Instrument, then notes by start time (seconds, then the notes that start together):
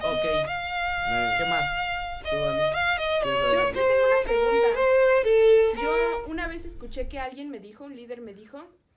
violin
0.00 D#5
0.47 F5
2.24 D#5
2.73 F5
2.97 D#5
3.22 C#5
3.74 C5
4.27 A#4
4.74 C5
5.23 A4
5.75 A#4